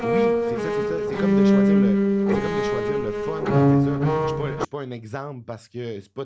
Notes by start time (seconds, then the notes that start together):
0.00 A#3
0.57 G#3
1.15 G3
2.32 G#3
3.49 C#3
4.03 D#3